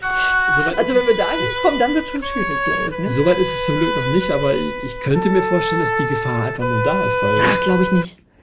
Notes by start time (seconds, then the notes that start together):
0.01 F#4
0.72 B4
2.21 C#5
2.90 B4
5.13 A4
6.60 B4